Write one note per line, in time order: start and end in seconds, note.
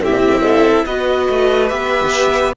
0.00 0.85 C4
0.00 0.87 E4
0.00 0.43 G4
0.00 0.85 E5
0.43 0.85 A4
0.85 1.28 B3
0.85 1.69 F#4
0.85 2.53 B4
0.85 1.68 D#5
1.29 1.71 A3
1.68 2.53 B3
1.68 2.53 G4
1.68 2.53 E5